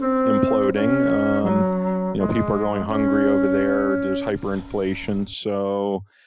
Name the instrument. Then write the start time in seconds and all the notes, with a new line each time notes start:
bassoon
0.00 C4
0.74 C#4
1.43 F#3
2.19 G#3
2.88 C#4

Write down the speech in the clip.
imploding. Um, you know, people are going hungry over there. There's hyperinflation. So,